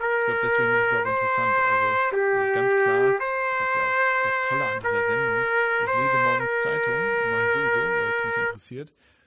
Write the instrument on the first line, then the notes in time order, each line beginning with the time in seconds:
trumpet
0.00 A#4
1.05 C5
2.12 G4
3.19 C5
4.84 A#4
5.86 C5
6.39 A#4